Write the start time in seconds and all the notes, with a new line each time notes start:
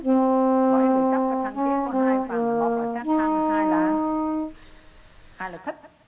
0.00 C4
1.52 C#4
1.88 C4
2.26 A#3
3.01 D#4